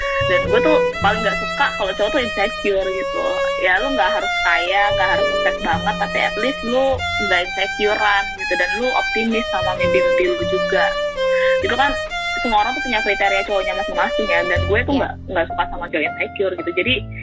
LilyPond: \new Staff \with { instrumentName = "violin" } { \time 4/4 \tempo 4 = 129 cis''4 b'4 e''2 | dis''2 cis''2 | dis''4 f''4 d''2 | dis''2. f''4 |
g''2 gis''4 g''4 | dis''4 c''4 d''2 | c''4 dis''4 f''4 g''4~ | g''8 f''8 dis''4 d''2 | }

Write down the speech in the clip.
dan gue tuh paling nggak suka kalau cowok tuh insecure gitu ya lu nggak harus kaya nggak harus sukses banget tapi at least lu nggak insecurean gitu dan lu optimis sama mimpi-mimpi lu juga itu kan semua orang tuh punya kriteria cowoknya masing-masing ya dan gue tuh iya. nggak yeah. nggak suka sama cowok insecure gitu jadi